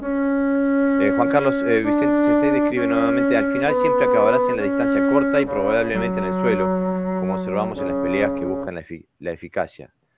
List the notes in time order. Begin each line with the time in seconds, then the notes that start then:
0.00 C#4
1.82 D4
2.74 C#4
3.66 B3
4.57 C#4
5.45 C#3
5.93 F#3
7.74 C#3